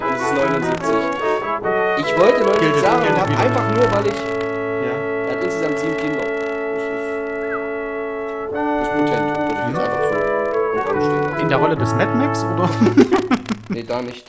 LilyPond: <<
  \new Staff \with { instrumentName = "trumpet" } { \time 4/4 \tempo 4 = 148 b'2 cis''2 | dis''4 e''8 dis''8 cis''4 b'4 | a'2 e''2~ | e''1~ |
e''1~ | e''4 fis''2. | d''2 cis''4 b'4~ | b'4 a'2. | }
  \new Staff \with { instrumentName = "horn" } { \time 4/4 gis'8 a'8 gis'8 fis'8 e'4 fis'8 gis'8 | a'4 b'4. a'4 gis'8 | e'2 a'2~ | a'1~ |
a'1~ | a'1 | b'2~ b'8 a'4. | gis'4 e'2. | }
  \new Staff \with { instrumentName = "trombone" } { \time 4/4 e'8 fis'8 e'8 dis'8 cis'4 dis'8 e'8 | fis'4 e'2~ e'8 d'8 | cis'1~ | cis'1~ |
cis'1~ | cis'4 d'2. | fis'4 e'4. fis'16 g'16 fis'4 | e'8 d'8 cis'2. | }
  \new Staff \with { instrumentName = "tuba" } { \time 4/4 e'4 e4 a8 b8 a8 gis8 | fis4 gis4 a4 e4 | a,2 a2~ | a1~ |
a1~ | a4 d'4 d4 d'4 | b8 a8 gis4 a4 d4 | e4 a,2. | }
>>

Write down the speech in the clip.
und es ist 79. Ich wollte 90 Gilt- sagen gilt und habe einfach nur, weil ich. Ja. Er hat insgesamt sieben Kinder. Das ist. Das ist potent. Würde ich Mhm. jetzt einfach so im Raum stehen lassen. In der Rolle des Mad Max oder? nee, da nicht.